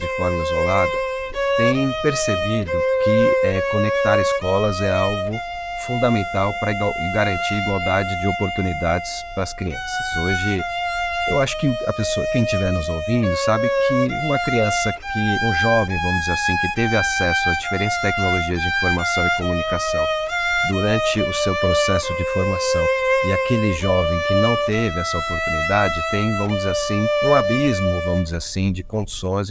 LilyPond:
\new Staff \with { instrumentName = "violin" } { \time 4/4 \tempo 4 = 68 c''4. cis''8 dis''4 c''4 | cis''4 dis''4 f''2~ | f''2. fis''4 | f''4 dis''2 cis''4 |
f''4 g''4 gis''4 g''4 | f''4 g''8 f''8 dis''4 f''8 dis''8 | d''4 c''2 d''4 | e''2 d''2 | }